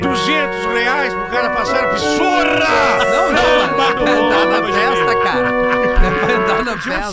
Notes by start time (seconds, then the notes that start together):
0.00 F#3 F#4 A#4 C#5
1.32 B3 B4 D5
1.66 C#4 E5
1.98 D4 A4 F#5
2.33 B4
2.67 A#3 C#5 E5
3.33 B3 B4 D5
3.66 C#4 A#4 C#5
3.98 D4 B4 D5
4.32 E4
4.66 F#4 A#4 C#5
5.31 B3 B4 D5
5.98 F#3 A4 C#5
6.32 E4